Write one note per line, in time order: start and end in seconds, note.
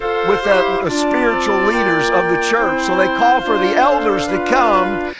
0.00 0.41 F4
0.00 0.42 A4
0.00 0.83 C5
0.00 0.86 F5
0.42 0.88 E4
0.42 0.84 G4
0.85 1.29 D4
0.85 2.56 F4
0.85 2.56 D5
0.85 1.72 A5
1.29 1.70 C4
1.70 2.56 A#3
1.70 3.39 G5
2.56 3.42 C4
2.56 3.42 E4
2.56 4.26 C5
3.39 5.13 D4
3.39 3.85 F4
3.39 5.11 F5
3.87 4.30 A4
4.26 5.13 F4
4.26 5.12 B4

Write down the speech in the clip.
with the, spiritual leaders of the church. So they call for the elders to come.